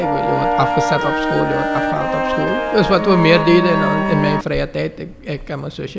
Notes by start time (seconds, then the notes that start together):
0.00 A#3 D4 A#4 F5
0.99 D#4 G5
1.45 D4
1.99 C4 C5
2.45 A#3 G#5
2.95 G#3 C#5 A#5
3.45 G3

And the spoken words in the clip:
Ik- Je wordt afgezet op school, je wordt afgehaald op school. Dus wat we meer deden in, in mijn vrije tijd, ik, ik en mijn zusje,